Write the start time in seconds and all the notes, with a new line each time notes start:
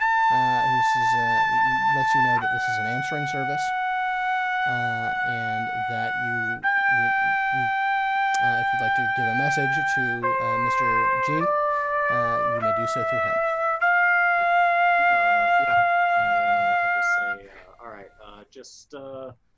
0.00 A5
2.41 F#5
6.62 G5
10.22 C5
11.39 D5
12.61 E5
13.81 F5